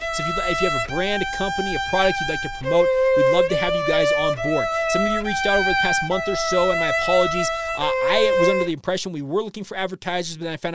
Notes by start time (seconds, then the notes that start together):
0.00 E5
0.89 G5
2.64 C5
3.49 D5
4.37 E5
5.24 G5
6.10 E5
7.80 C5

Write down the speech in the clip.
So if you if you have a brand, a company, a product you'd like to promote, we'd love to have you guys on board. Some of you reached out over the past month or so, and my apologies. Uh, I was under the impression we were looking for advertisers, but then I found